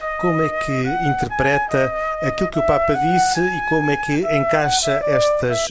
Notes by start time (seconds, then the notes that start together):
0.00 D#5
0.84 F#5
1.29 G#5
1.68 D#5
2.52 E5
2.93 F#5
3.34 G#5
4.22 E5
4.59 F#5
4.81 E5
5.01 D5
5.48 E5